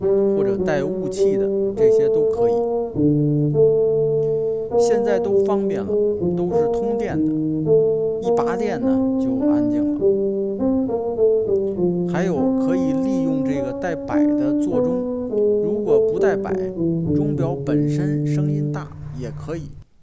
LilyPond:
\new Staff \with { instrumentName = "tuba" } { \time 4/4 \tempo 4 = 102 g4 fis4 g4 a4 | ais4 d4 a2 | ais4 g4 gis8 f8 ais4 | dis4 a4 ais4 c'4 |
d'4 g4 c'8 ais8 a8 g8 | f4 c'2 cis'4 | d'4 b4 gis4 a8 g8 | fis8 e8 d8 cis8 d2 | }